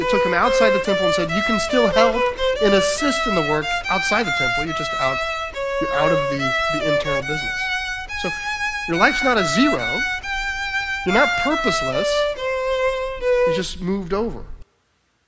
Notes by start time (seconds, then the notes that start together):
0.00 B4
0.42 C5
0.84 D5
1.29 E5
1.69 D5
1.91 C5
2.13 B4
2.37 C5
2.55 D5
2.97 E5
3.62 F5
3.84 G5
4.23 F5
4.67 E5
5.54 C#5
6.39 E5
6.80 D5
7.04 C#5
7.21 F#5
8.08 G#5
8.92 F#5
9.37 E5
9.78 F#5
10.22 G5
11.07 F5
11.50 E5
11.92 D5
12.36 C5
13.20 B4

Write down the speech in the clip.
it took him outside the temple and said, You can still help and assist in the work outside the temple. You're just out, you're out of the, the internal business. So your life's not a zero, you're not purposeless, you just moved over.